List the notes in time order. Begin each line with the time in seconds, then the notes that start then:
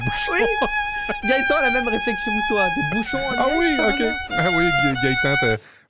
0.00 G#5
1.22 G5
1.84 G#5
3.04 F#5
4.30 F5
4.94 F#5